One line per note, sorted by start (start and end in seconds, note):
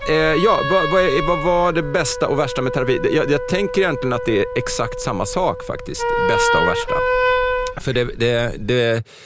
0.00 1.71 C#5
1.71 5.98 B4
5.98 6.84 A#4
6.87 7.73 B4